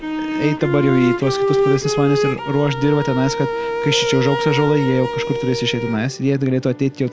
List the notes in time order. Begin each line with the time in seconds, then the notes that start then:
0.00 D#4
0.61 F4
1.21 G4
1.82 G#4
2.37 A#4